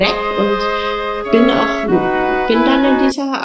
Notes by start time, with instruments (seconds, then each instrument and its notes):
0.00 bassoon G#3, clarinet G#4, oboe C5, flute D#5
1.24 bassoon C#4, oboe C#5, flute E5
1.85 bassoon D#4, clarinet F#4, flute F#5
1.91 oboe B4
2.49 clarinet E4, bassoon E4, flute G#5
2.80 bassoon D#4, clarinet F#4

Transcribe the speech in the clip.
weg und bin auch, bin dann in dieser